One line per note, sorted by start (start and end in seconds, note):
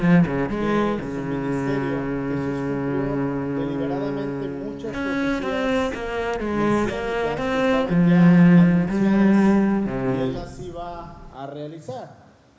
0.00 0.25 F3
0.26 0.49 C#3
0.49 0.98 G#3
1.01 4.93 C#3
4.93 5.42 C#4
5.42 5.92 C4
5.94 6.39 A#3
6.39 6.89 G#3
6.89 7.37 A#3
7.37 7.87 C4
7.89 8.88 F3
8.89 9.86 G3
9.86 10.35 C3